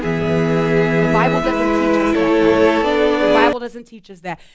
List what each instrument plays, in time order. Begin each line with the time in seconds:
0.00 cello E3, viola B3, violin G#4 E5
1.42 cello G#3, viola E4, violin B4
2.13 cello A3, violin A4 C#5
2.81 cello B3, viola D4, violin D5
3.20 violin G#4